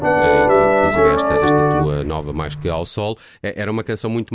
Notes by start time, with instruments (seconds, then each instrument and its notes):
0.00 tuba B3, trombone D4, horn B4, trumpet F#5
0.22 tuba A3
0.47 tuba G3, trumpet E5
0.94 tuba A3, trombone C#4, horn A4
1.16 trumpet D5
1.40 tuba D3, trombone F#4